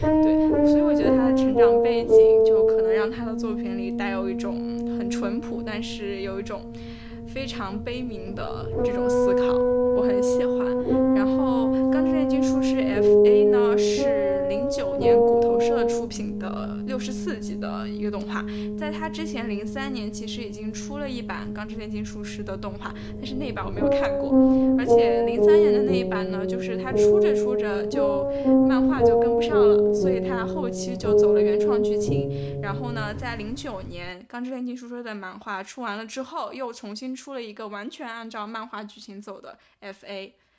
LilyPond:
\new Staff \with { instrumentName = "tuba" } { \time 4/4 \tempo 4 = 58 dis'8 d'8 c'8 ais8 a4 ais4~ | ais1~ | ais8 b2 c'4.~ | c'8 gis4 cis'4 ais4 gis8~ |
gis1~ | gis2. cis'8 c'8 | ais8 gis8 fis4 gis4 cis'8 c'8 | ais8 gis8 fis4 gis4 cis4 | }